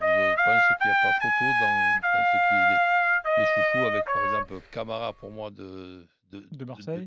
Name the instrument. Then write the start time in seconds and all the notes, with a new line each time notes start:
trumpet
0.00 D#5
0.36 F5
0.79 G5
1.20 G#5
2.02 F5
3.24 D#5
4.06 C#5